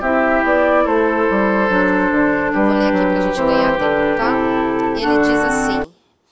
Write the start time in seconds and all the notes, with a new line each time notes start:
0.00 C4 E4 G4 E5
0.43 B3 D5
0.84 A3 A4 C5
1.29 G3
1.68 F#3 D4
2.11 D3
2.52 G3 G4 B4
2.91 F#3
3.35 E3 C4 C5
3.77 D3 D4 B4
4.17 C3 E4 A4
5.00 D3 D4 F#4
5.42 C4